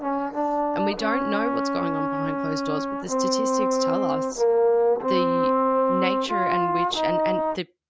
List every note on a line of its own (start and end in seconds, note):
0.00 0.32 C#4
0.32 0.97 D4
0.97 3.06 C#4
3.06 4.35 C4
4.35 4.99 A#3
5.01 6.28 C4
6.28 6.93 F4
6.94 7.56 D#4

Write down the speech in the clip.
Yep. And we don't know what's going on behind closed doors, but the statistics tell us the nature and which and, and the,